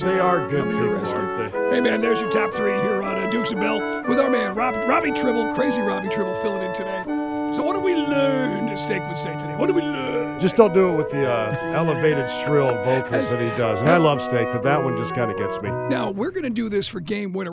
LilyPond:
<<
  \new Staff \with { instrumentName = "trumpet" } { \time 4/4 \tempo 4 = 119 a'4 cis''4 a'4 b'4 | cis''4 d''4 e''4 fis''4 | d''4 e''4 fis''4 gis''4 | a''2 fis''2~ |
fis''1~ | fis''2 gis''2 | fis''2 dis''4 e''4 | dis''4 cis''2 b'4 | }
  \new Staff \with { instrumentName = "horn" } { \time 4/4 fis'4 gis'4 fis'4 e'4~ | e'8 a'8 b'4 a'2 | b'4 a'2 b'4 | cis''2 a'2~ |
a'1~ | a'4 b'2.~ | b'2. cis''4 | b'2 ais'4 fis'4 | }
  \new Staff \with { instrumentName = "trombone" } { \time 4/4 cis'2. b4 | fis'8 cis'8 fis'4 e'4 d'8 e'8 | fis'4 e'4 d'2 | e'2 d'2~ |
d'1~ | d'4 dis'4 e'2 | dis'2 gis'4 fis'4~ | fis'4 gis'4 fis'8 e'8 dis'4 | }
  \new Staff \with { instrumentName = "tuba" } { \time 4/4 fis4 f4 fis4 gis4 | a4 b4 cis'4 d'4 | b4 cis'4 d'4 b4 | a2 d'2 |
d2. d'4~ | d'8 cis'8 b8 a8 gis8 fis8 e4 | b2. ais4 | b4 e4 fis4 b,4 | }
>>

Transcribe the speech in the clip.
They know, are good come to your people, rescue. aren't they? Hey, man, there's your top three here on uh, Dukes of Bell with our man, Rob, Robbie Tribble, crazy Robbie Tribble, filling in today. So, what did we learn, as Steak would say today? What did we learn? Just don't do it with the uh, elevated, shrill vocals Has- that he does. And I love Steak, but that one just kind of gets me. Now, we're going to do this for game winner.